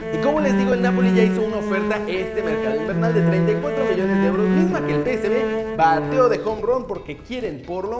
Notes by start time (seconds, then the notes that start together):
0.00 A3
0.37 G3
0.72 F#3
1.41 G#3
2.18 A3
2.90 E3
3.62 A3
3.98 G3
4.34 F#3
4.71 D3
5.06 A3
5.78 D3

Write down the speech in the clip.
Y como les digo, el Napoli ya hizo una oferta este mercado invernal de 34 millones de euros, misma que el PSB bateó de home run porque quieren por lo